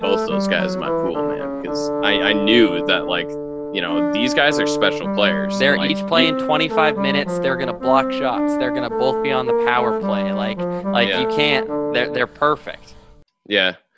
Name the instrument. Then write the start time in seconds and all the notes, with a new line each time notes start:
bassoon
0.00 A3
0.29 G3
0.57 F#3
0.83 E3
1.13 D3
1.37 C#3
1.65 D3
3.86 D4
4.46 D3
5.02 G3
6.13 C4
6.68 A3
6.94 G3
7.25 F3
7.79 C4
8.32 D4
8.88 A3
9.44 A#3
9.74 A3
10.00 G3
10.56 F3
10.82 G3
11.11 A3
11.66 D3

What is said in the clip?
both those guys in my pool, man, because I, I knew that like, you know, these guys are special players. They're like, each playing 25 minutes. They're going to block shots. They're going to both be on the power play. Like, like Yeah. you can't, they're, they're perfect. Yeah.